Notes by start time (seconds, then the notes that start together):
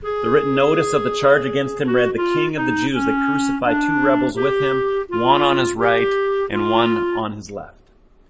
0.02 G#4
1.84 F#4
2.14 F4
2.54 D#4
2.90 C#4
3.62 D4
4.33 G4
5.08 F4
5.77 G4
6.51 F4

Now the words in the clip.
The written notice of the charge against him read, The King of the Jews. They crucified two rebels with him, one on his right and one on his left.